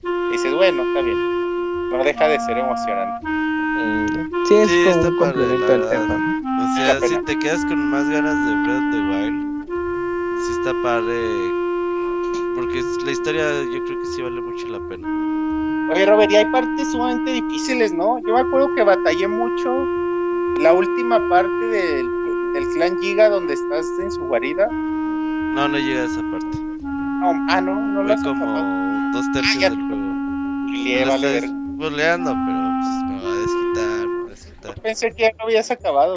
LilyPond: \new Staff \with { instrumentName = "clarinet" } { \time 4/4 \tempo 4 = 56 f'2 ais4 dis'4 | f'4 fis'8 dis'8 c'8 f'16 dis'16 d'4~ | d'4 f'2.~ | f'2 dis'2~ |
dis'4 f'2.~ | f'2. dis'4~ | dis'4 cis'2.~ | cis'2 c'4 f'4 | }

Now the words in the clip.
Y dices, bueno, está bien. No deja de ser emocionante. Mm. Sí, es Sí, como está un padre, complemento la alterno. O sea, si te quedas con más ganas de Breath of the Wild, sí está padre. Porque la historia yo creo que sí vale mucho la pena. Oye, Robert, y hay partes sumamente difíciles, ¿no? Yo me acuerdo que batallé mucho la última parte del, del clan Giga donde estás en su guarida. No, no llega a esa parte. No, ah, no, no lo como dos tercios ya. del juego. Vale, boleando, pero pues, me va a desquitar, me va a desquitar. Yo pensé que ya lo habías acabado.